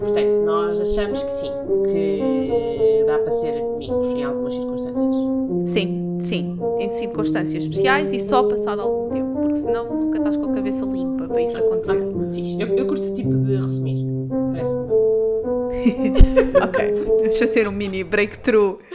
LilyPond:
\new Staff \with { instrumentName = "tuba" } { \time 4/4 \tempo 4 = 109 gis2 cis'4 g4 | c'8 ais8 a4 ais4 b4~ | b4 c'4 f2 | ais4 dis4 g4 gis4 |
ais8 c'8 d'8 ais8 dis'8 d'8 c'4~ | c'8 ais8 a8 g8 f4 g4 | c2 c'8 b8 a4 | b4 c'4 fis8 gis8 a4 | }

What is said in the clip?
Portanto, nós achamos que sim, que dá para ser amigos em algumas circunstâncias. Sim, sim. Em circunstâncias especiais e só passado algum tempo. Porque senão nunca estás com a cabeça limpa para isso acontecer. Ok, fixe. Eu, eu curto tipo de resumir. Parece-me bem. ok. Deixa ser um mini breakthrough